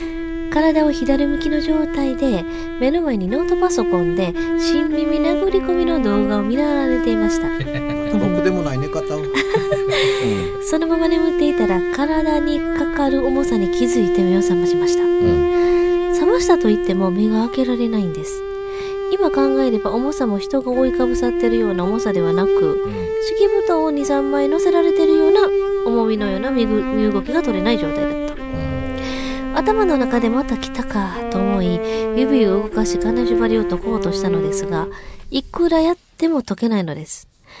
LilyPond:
\new Staff \with { instrumentName = "viola" } { \time 4/4 \tempo 4 = 55 e'2. f'4 | e'8 d'8 c'4 e'4 d'4 | g'2 f'4 e'4 | f'1 |
g'2. f'4 | g'4 a'4 g'2 | c'4 d'4 c'2~ | c'8 ais8 a4 f4 g4 | }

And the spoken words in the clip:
体を左向きの状態で、目の前にノートパソコンで、新耳殴り込みの動画を見られていました。またろくでもない寝方を。うん。そのまま眠っていたら、体にかかる重さに気づいて目を覚ましました。うん。覚ましたと言っても目が開けられないんです。今考えれば重さも人が覆いかぶさってるような重さではなく、うん。敷布団を2、3枚乗せられてるような 重みのような身ぐ身動きが取れない状態だった。頭の中でまた来たかと思い、指を動かし金縛りを解こうとしたのですが、いくらやっても解けないのです。